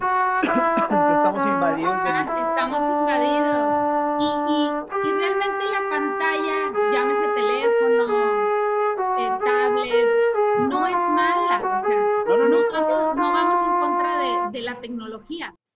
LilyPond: \new Staff \with { instrumentName = "trombone" } { \time 4/4 \tempo 4 = 132 fis'4 e'4 d'4 cis'4 | fis'4 e'4 d'2~ | d'2~ d'8. g'4~ g'16~ | g'2~ g'8. gis'4~ gis'16~ |
gis'8. ais'4 gis'2 fis'16~ | fis'8. gis'4 ais'4 gis'8. fis'8 | f'4. fis'8 gis'4 ais'4 | dis'4 f'2. | }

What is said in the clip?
sí. Entonces estamos invadidos. Estamos invadidos. Y, y, y realmente la pantalla, llámese teléfono, eh, tablet, no es mala, o sea, no, Vamos, no vamos, en contra de, de, la tecnología.